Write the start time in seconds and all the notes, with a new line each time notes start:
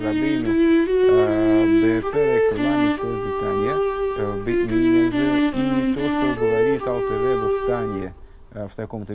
0.00 D#4
0.45 E4
0.86 F#4
1.27 E4
2.02 G4
2.12 A4
2.56 D4
2.97 G4
4.47 F4
4.69 E4
5.11 D4
5.52 C4
5.98 D4
6.36 A4
6.79 G4